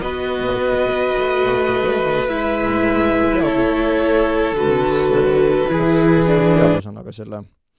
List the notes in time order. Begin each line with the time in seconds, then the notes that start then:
0.00 B3 F#4 B4 D#5
1.18 A3
2.28 G#3 E4 E5
3.40 A3 A4 C#5
4.51 D3 F#4 B4
5.68 E3 E4 G#4
6.26 D4